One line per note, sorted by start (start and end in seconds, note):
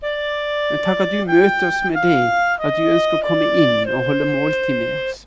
0.01 1.26 D5
1.26 1.91 G5
1.94 2.58 F5
2.58 3.22 D#5
3.22 3.85 D5
3.85 5.14 C5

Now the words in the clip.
Men takk at du møter oss med det, at du ønsker å komme inn og holde måltid med oss.